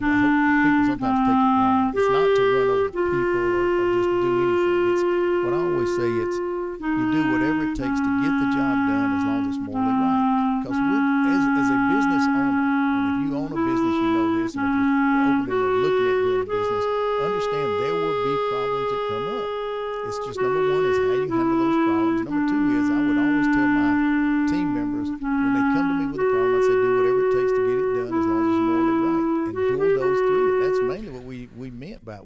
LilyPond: \new Staff \with { instrumentName = "clarinet" } { \time 4/4 \tempo 4 = 62 d'4 c'4 g'4 f'4~ | f'2. dis'4 | cis'2 c'4 cis'4~ | cis'2 e'4 cis'4 |
fis'4 gis'2.~ | gis'4 fis'4 e'4 d'4~ | d'2 cis'4 fis'4~ | fis'4 e'4. fis'16 g'16 fis'4 | }